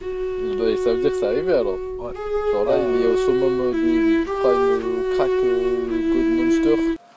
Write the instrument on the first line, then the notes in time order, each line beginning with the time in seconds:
viola
0.01 F#4
2.15 G#4
2.67 F#4
3.72 E4
4.26 G4
4.81 F#4
5.90 E4